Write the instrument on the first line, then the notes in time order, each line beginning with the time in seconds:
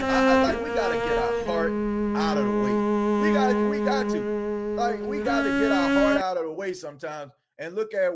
cello
0.00 C4
0.50 A#3
1.45 G#3
5.25 C#4